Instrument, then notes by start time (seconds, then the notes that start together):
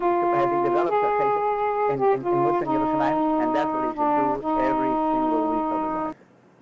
saxophone
0.00 F4
0.87 G#4
1.95 G4
2.20 F4
2.62 D#4
3.93 D4
4.39 D#4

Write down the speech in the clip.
as he develops a chesed in, in, in Musa and Yerushalayim, and that's what he should do every single week of his life.